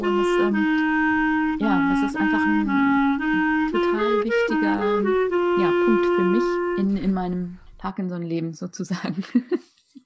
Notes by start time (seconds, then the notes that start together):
0.00 F4
0.51 D#4
1.58 C#4
2.13 D#4
2.65 C#4
3.18 D#4
3.71 F4
3.96 G#4
4.28 A#4
4.49 D#4
4.78 G#4
5.02 F#4
5.29 F4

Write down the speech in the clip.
Und das, ähm, ja, das ist einfach ein total wichtiger ja, Punkt für mich in, in meinem Parkinson-Leben sozusagen.